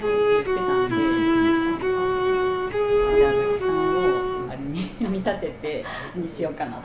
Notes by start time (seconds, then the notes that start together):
0.00 G#4
0.46 F#4
0.90 E4
1.81 F#4
2.72 G#4
3.60 F#4